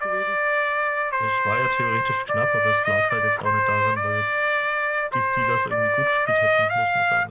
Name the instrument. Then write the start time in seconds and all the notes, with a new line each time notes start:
trumpet
0.00 D5
1.11 C5
2.28 D5
2.84 D#5
3.09 D5
3.44 C5
3.96 D5
5.12 C5
5.70 D5
6.26 D#5
6.69 F5